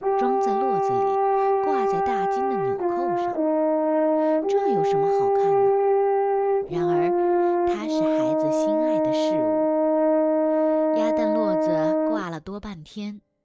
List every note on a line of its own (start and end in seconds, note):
0.02 2.79 G4
2.79 3.34 F4
3.34 4.42 D#4
4.42 6.65 G4
6.70 7.78 F4
7.78 12.22 D#4